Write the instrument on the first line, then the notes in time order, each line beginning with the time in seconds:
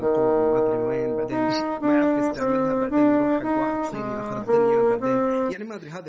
bassoon
0.00 D#3
1.30 D#4
1.81 D4
2.38 C4
2.89 D4
3.42 D#4
3.92 G#3
4.46 A#3
5.00 C4